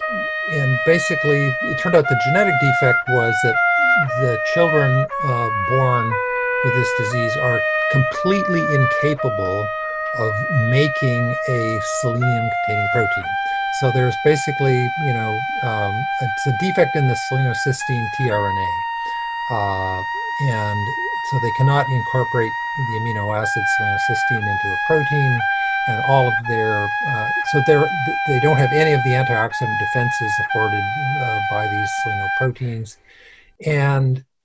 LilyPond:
\new Staff \with { instrumentName = "trumpet" } { \time 4/4 \tempo 4 = 59 dis''2 f''4 fis''8 f''8 | dis''4 cis''4 b'4 dis''4 | d''4 dis''2. | f''4 g''2.~ |
g''4. gis''8 ais''2~ | ais''2. g''4 | gis''4 g''4 gis''4 g''4~ | g''4 gis''4 g''2 | }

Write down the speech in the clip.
and basically it turned out the genetic defect was that the children uh, born with this disease are completely incapable of making a selenium containing protein. So there's basically, you know, um, it's a defect in the selenocysteine tRNA. Uh, and so they cannot incorporate the amino acid selenocysteine into a protein and all of their uh, so they're they don't have any of the antioxidant defenses afforded uh, by these selenoproteins and